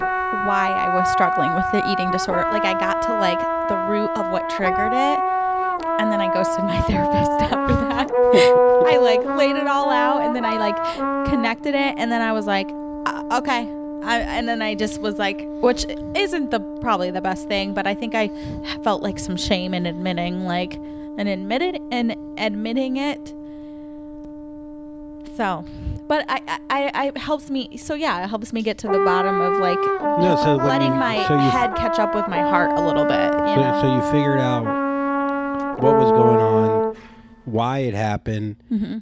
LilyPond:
\new Staff \with { instrumentName = "trombone" } { \time 4/4 \tempo 4 = 52 fis'2 e'2 | fis'4 e'4 d'8 cis'8 b4 | cis'8 d'8 e'8 cis'8 d'2~ | d'1~ |
d'1~ | d'1~ | d'4 g'4 d'8 e'8 fis'8 e'8 | d'2 cis'4 a4 | }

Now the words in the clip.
why I was struggling with the eating disorder. Like I got to like the root of what triggered it and then I ghosted my therapist after that. I like laid it all out and then I like connected it and then I was like uh, okay. I, and then I just was like, which isn't the probably the best thing, but I think I felt like some shame in admitting like and admitted and admitting it so, but I, I, I, it helps me. So yeah, it helps me get to the bottom of like No, so letting you- my so you- head catch up with my heart a little bit. You so, know, so you figured out what was going on, why it happened, Mm-hmm.